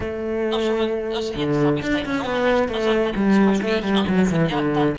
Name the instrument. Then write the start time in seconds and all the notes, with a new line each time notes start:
cello
0.00 A3
1.36 D3
1.81 D4
2.05 C#4
2.24 B3
2.68 A3
3.15 G3
3.62 A3
3.82 G3
4.07 F#3
4.30 E3
4.51 D3